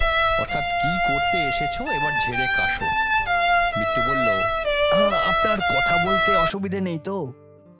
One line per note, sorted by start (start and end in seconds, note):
0.00 0.47 E5
0.48 1.85 F5
1.85 2.32 A5
2.32 2.78 G5
2.80 3.26 A5
3.26 3.72 F5
3.72 4.64 E5
4.64 5.11 D5
5.11 5.57 E5
5.59 6.06 F5
6.06 6.50 E5